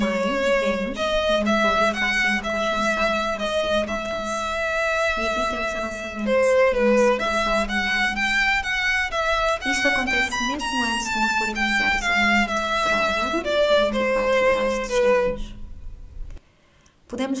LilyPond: \new Staff \with { instrumentName = "violin" } { \time 4/4 \tempo 4 = 125 cis''2 dis''4 e''4 | fis''4 e''2 dis''4 | e''1~ | e''4 c''4 b'4 e''4 |
fis''4 g''4 fis''4 e''4 | fis''4 g''8 b''8 ais''4 a''4 | g''4 f''4 e''2 | d''4 c''2 b'4 | }